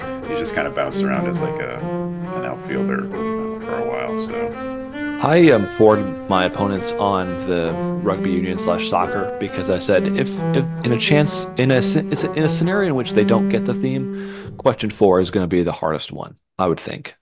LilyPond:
\new Staff \with { instrumentName = "double bass" } { \time 4/4 \tempo 4 = 133 c'8 ais8 gis4 g8 f8 dis4 | f4 fis4 g4 a4 | ais4 a8 ais8 c'4 d'4 | f'4 c'4 d'8 c'8 ais4 |
c'4 f4 g4 a4 | b4 c'4 g4 e4 | a8 g8 fis4 g4 fis8 e8 | fis4 g2. | }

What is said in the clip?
he just kind of bounced around as like a an outfielder uh, for a while. So I um forward my opponents on the rugby union slash soccer because I said if if in a chance in a sce- it's a- in a scenario in which they don't get the theme, question four is going to be the hardest one, I would think.